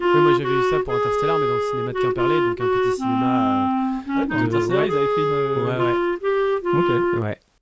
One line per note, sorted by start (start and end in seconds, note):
0.00 0.41 F4
0.41 0.83 F#4
0.86 1.92 G#4
1.92 2.13 F#4
2.14 2.56 F4
2.56 2.97 F#4
2.97 4.03 C4
4.05 4.26 C#4
4.26 4.48 D#4
4.49 4.68 F4
4.68 4.87 F#4
4.87 5.72 G#4
5.75 6.18 F4
6.21 6.61 G4
6.61 7.22 F4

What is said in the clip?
Oui, moi j'avais eu ça pour Interstellar, mais dans le cinéma de Quimperlé, donc un petit cinéma. Euh, ouais, dans Interstellar, ils avaient fait une. Euh, ouais, ouais. Ok. Ouais.